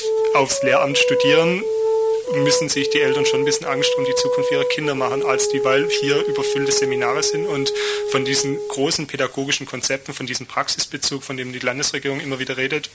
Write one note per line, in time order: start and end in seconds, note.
0.00 0.45 A4
0.47 0.90 C#5
0.90 1.57 B4
1.59 2.24 A4
2.24 2.69 B4
2.72 3.62 A4
3.62 4.81 B4
4.81 4.92 A4
4.94 8.97 G#4